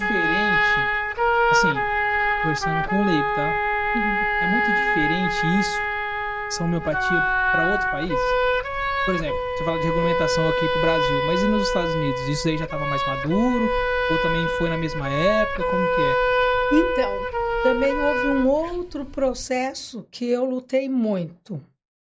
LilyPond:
\new Staff \with { instrumentName = "oboe" } { \time 4/4 \tempo 4 = 104 gis'2 ais'4 gis'4~ | gis'8 g'8 gis'2.~ | gis'1 | fis'2 b'4 cis''4 |
b'1~ | b'2 cis''4 b'4~ | b'2 cis''4 b'4~ | b'2 ais'4 b'4 | }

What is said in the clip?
diferente, assim, conversando com o leigo, tá? Uhum. É muito diferente isso, essa homeopatia, para outros países? Por exemplo, você fala de regulamentação aqui pro Brasil, mas e nos Estados Unidos? Isso aí já estava mais maduro? Ou também foi na mesma época? Como que é? Então, também houve um outro processo que eu lutei muito.